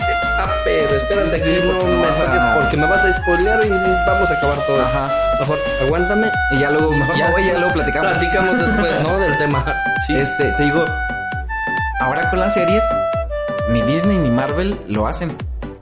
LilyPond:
\new Staff \with { instrumentName = "clarinet" } { \time 4/4 \tempo 4 = 131 f''4 dis''2 cis''4 | dis''4 f''4 fis''4 gis''8 fis''8 | f''2 dis''4 e''4 | cis''4 fis''2 a''4~ |
a''8 g''8 fis''2~ fis''8. g''16 | a''8. b''16 g''4 fis''2~ | fis''4 a''4 g''8 fis''8 e''4~ | e''4 d''2. | }